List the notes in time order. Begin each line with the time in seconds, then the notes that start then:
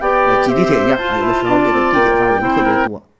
0.00 B3 G4 D5 G5
0.48 C4 C5 E5
0.97 F4 A5
1.20 E4
1.44 D4 D5
1.71 C4
1.93 A#3 G5
2.38 C4 E4 C5
2.63 A#4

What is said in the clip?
呃挤地铁一样啊，有的时候这个地铁上人特别多